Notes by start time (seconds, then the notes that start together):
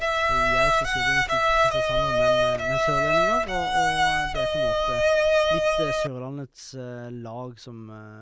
0.00 E5
0.84 F#5
1.28 E5
1.70 D#5
2.58 E5
3.47 F#5
4.34 D#5